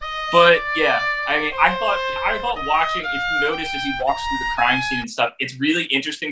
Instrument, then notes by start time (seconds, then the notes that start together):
oboe
0.01 D#5
0.51 D5
1.51 C5
2.55 D#5
3.03 F5
3.51 G5
4.06 A#5
4.57 G#5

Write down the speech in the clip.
but yeah, I mean, I thought, I thought watching. If you notice as he walks through the crime scene and stuff, it's really interesting